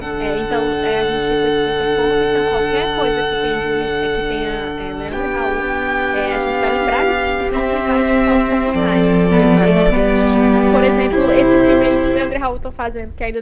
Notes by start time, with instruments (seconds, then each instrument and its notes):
0.00 cello D3, viola D4, violin A4 F#5
5.12 cello B3, violin G4 G5
6.29 violin F5
7.51 viola C4, cello C4, violin E5
8.73 cello F3, violin A4 D5
9.30 viola B3
9.64 viola A3
9.90 cello G3, viola B3, violin G4
11.11 cello C3, viola E4, violin C5